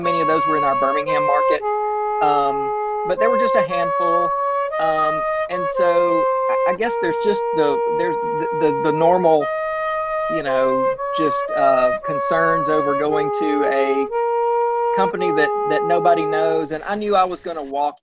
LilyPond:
\new Staff \with { instrumentName = "saxophone" } { \time 4/4 \tempo 4 = 115 cis''2 c''4 gis'4~ | gis'2 c''4 cis''4~ | cis''4 dis''4. cis''8 c''4~ | c''4 ais'2.~ |
ais'2 dis''2 | c''4 cis''4 dis''4 cis''4~ | cis''4 gis'2 ais'4~ | ais'4 gis'2. | }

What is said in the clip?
many of those were in our Birmingham market, um, but there were just a handful. Um, and so I guess there's just the there's the the, the normal, you know, just uh, concerns over going to a company that that nobody knows. And I knew I was going to walk